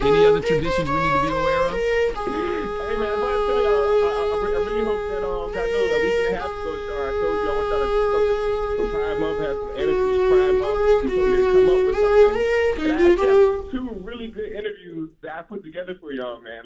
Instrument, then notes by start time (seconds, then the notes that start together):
viola
0.00 G#4
0.42 A#4
0.64 C5
0.86 C#5
1.28 C5
1.71 A#4
2.15 G#4
5.53 A#4
6.39 G#4
9.79 F#4
10.63 G#4
11.08 F#4
11.93 G#4
12.34 A#4
12.77 D#4
12.97 F4
13.17 G4